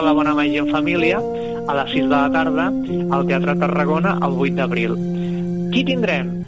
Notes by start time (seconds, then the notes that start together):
0.00 D4
0.97 A#3
1.92 C4
2.88 F3